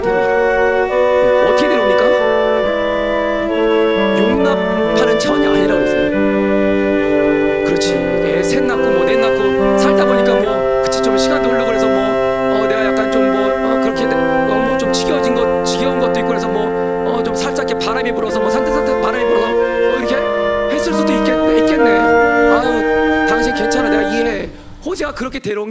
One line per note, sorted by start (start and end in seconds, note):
0.00 0.87 A#3
0.00 2.63 F#4
0.00 0.88 C#5
0.00 0.88 F#5
0.88 2.18 B3
0.88 3.47 B4
0.88 3.48 D5
2.18 2.61 A3
2.61 3.48 G#3
2.61 4.38 E4
3.47 5.20 A4
3.47 4.35 C#5
3.54 3.94 A3
3.94 4.37 G3
4.37 4.81 F#3
4.37 5.23 A3
4.37 5.66 D5
4.82 5.25 E3
5.23 6.12 D3
5.23 8.70 D4
5.23 5.67 G4
5.66 6.10 F#4
5.66 6.10 C5
6.10 6.98 G3
6.10 14.80 G4
6.10 8.71 B4
6.98 7.83 D3
7.83 8.70 F3
8.70 9.14 E3
8.70 9.99 C4
8.70 9.58 C5
9.14 9.57 C3
9.57 10.44 G3
9.57 10.44 D5
9.99 10.43 B3
10.44 13.06 C3
10.44 18.28 C4
10.44 13.92 E5
13.07 13.92 C4
13.92 14.79 E3
13.92 14.79 G5
14.79 18.30 F3
14.79 18.27 A4
14.79 19.11 F5
18.27 19.16 A3
18.27 20.87 F4
18.27 19.14 C5
19.11 20.03 A#3
19.11 24.39 A#4
19.11 19.55 C#5
19.57 20.00 C5
20.01 20.88 G#3
20.01 20.88 D5
20.87 21.32 G3
20.87 22.17 D#4
20.87 21.77 D#5
21.32 21.75 D#3
21.76 22.62 A#3
21.76 22.61 F5
22.19 22.63 D4
22.61 24.36 D#3
22.61 23.50 D#4
22.61 24.35 G5
23.50 24.37 D4